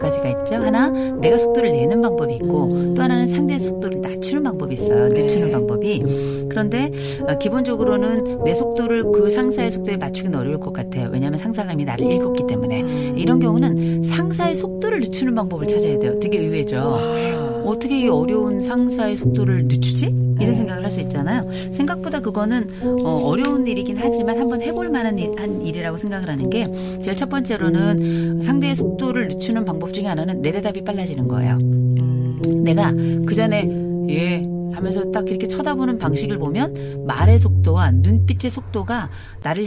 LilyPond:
\new Staff \with { instrumentName = "tuba" } { \time 4/4 \tempo 4 = 50 cis'8 c'8 ais4 f4 fis4 | gis4 cis4 cis'8 b8 ais8 gis8 | fis2 b4 e4 | fis4 gis4 ais4 b4 |
b,4 fis2 b4 | ais4 gis4 fis4 e4 | fis2 b,4 e4 | f4 fis4 cis4 fis,4 | }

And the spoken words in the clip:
가지가 있죠. 하나 내가 속도를 내는 방법이 있고 또 하나는 상대의 속도를 낮추는 방법이 있어요. 음. 네. 늦추는 방법이. 그런데 어, 기본적으로는 내 속도를 그 상사의 속도에 맞추기는 어려울 것 같아요. 왜냐하면 상사가 이미 나를 읽었기 때문에 음. 이런 경우는 상사의 속도를 늦추는 방법을 찾아야 돼요. 되게 의외죠. 아. 어떻게 이 어려운 상사의 속도를 늦추지? 이런 네. 생각을 할수 있잖아요. 생각보다 그거는 어, 어려운 일이긴 하지만 한번 해볼 만한 일, 한 일이라고 생각을 하는 게 제일 첫 번째로는 상대의 속도를 늦추는 방법 중에 하나는 내 대답이 빨라지는 거예요. 음. 내가 그 전에 예 하면서 딱 이렇게 쳐다보는 방식을 보면 말의 속도와 눈빛의 속도가 나를